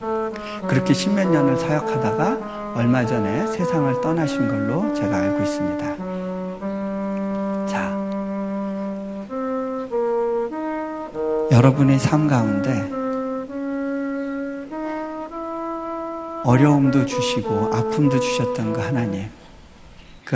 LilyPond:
\new Staff \with { instrumentName = "bassoon" } { \time 4/4 \tempo 4 = 100 a8 gis8 fis4 e4 a4 | gis4 a4 b4 cis'4 | d'2 fis4 g4~ | g2.~ g8 c'8~ |
c'8 ais4 dis'4 dis4 gis8~ | gis8 cis'4 c'4 cis'4.~ | cis'8 dis'4 e'2 dis'8 | cis'8 b8 a4 b4 e4 | }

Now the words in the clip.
그렇게 십몇 년을 사역하다가 얼마 전에 세상을 떠나신 걸로 제가 알고 있습니다. 자, 여러분의 삶 가운데 어려움도 주시고 아픔도 주셨던 그 하나님, 그